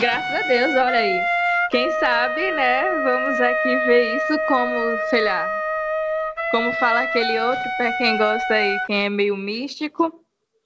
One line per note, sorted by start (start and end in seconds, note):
0.01 0.85 F#5
0.86 1.71 F5
1.72 6.36 D#5
6.36 7.18 E5
7.18 8.87 F#5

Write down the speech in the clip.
Graças a Deus, olha aí. Quem sabe, né? Vamos aqui ver isso como, sei lá, como fala aquele outro, para quem gosta aí, quem é meio místico.